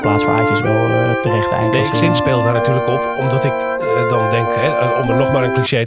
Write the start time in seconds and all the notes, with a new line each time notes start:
0.00 D4 F4 A4 F5
0.62 E4 G4 C5 G5
1.23 F4 A5
1.60 E4
1.91 D4 D5
2.22 C4
2.53 A#3 G5
3.16 E4 C5
3.79 A3 F4 F5
4.13 G5
4.43 A#3 D5
5.03 C4 E4 C5
5.36 G4